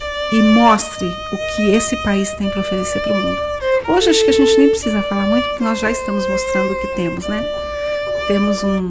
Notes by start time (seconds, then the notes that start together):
0.00 D5
0.79 D#5
2.42 D5
3.60 C5
3.83 A#4
4.00 A4
4.81 D5
5.59 C5
7.21 D5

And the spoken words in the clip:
e mostre o que esse país tem para oferecer para o mundo. Hoje acho que a gente nem precisa falar muito, porque nós já estamos mostrando o que temos, né? Temos um,